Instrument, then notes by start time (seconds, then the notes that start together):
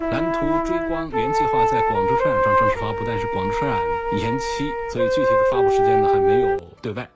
flute
0.00 E4
1.12 A4
1.93 A#4
2.19 C5
2.75 A#4
4.97 C5
5.52 G4